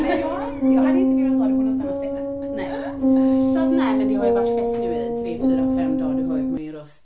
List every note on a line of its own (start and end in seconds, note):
0.00 0.60 C#4
0.60 1.79 C4
1.79 2.99 C#4
3.00 4.19 C4
4.19 5.39 A#3
5.41 6.57 C4